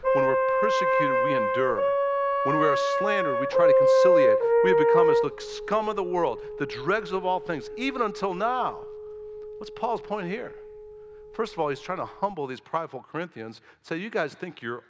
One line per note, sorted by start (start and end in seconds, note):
0.03 1.75 C5
1.75 3.52 C#5
3.53 4.40 C5
4.40 5.27 A#4
5.27 12.33 G#4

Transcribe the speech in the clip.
When we're persecuted, we endure. When we are slandered, we try to conciliate. We have become as the scum of the world, the dregs of all things, even until now. What's Paul's point here? First of all, he's trying to humble these prideful Corinthians, say, You guys think you're